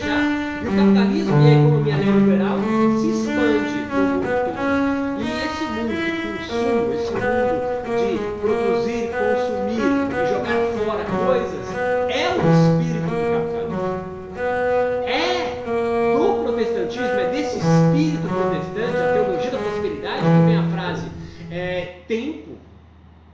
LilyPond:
\new Staff \with { instrumentName = "double bass" } { \time 4/4 \tempo 4 = 92 d'4 g4 d4 g4 | a4 d'4 cis'8 b8 cis'4 | dis'4 e'4 ais4 b4 | ais8 gis8 ais4 b4 cis'8 b8 |
ais8 gis8 fis4 b4 e4 | ais4 fis4 b2 | ais2 b4 e4 | fis4 b4 gis4 e4 | }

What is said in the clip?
já. E o capitalismo e a economia neoliberal se expande no mundo todo. E esse mundo de consumo, esse mundo de produzir, consumir e jogar fora coisas, é o espírito do capitalismo. É do protestantismo, é desse espírito protestante, a teologia da prosperidade, que vem a frase: é, tempo